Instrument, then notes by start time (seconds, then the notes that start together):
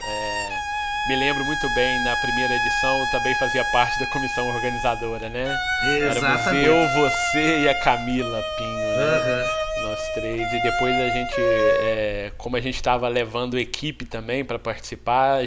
violin
0.00 A#5
0.49 G#5
5.45 F#5
6.00 F5
8.19 D#5
10.37 F5
11.32 C#5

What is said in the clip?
É me lembro muito bem, na primeira edição eu também fazia parte da comissão organizadora, né? Exatamente. Éramos eu, você e a Camila Pinho, né? Uhum. Nós três. E depois a gente, é, como a gente estava levando equipe também para participar, a